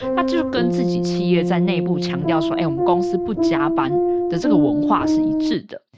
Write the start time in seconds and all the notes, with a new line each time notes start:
0.01 C4
0.56 F3
2.24 E4
2.77 F4
3.36 E4
3.89 F4
4.42 D4
5.00 D#4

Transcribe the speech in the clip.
那就跟自己企业在内部强调说：“哎，我们公司不加班。”的这个文化是一致的，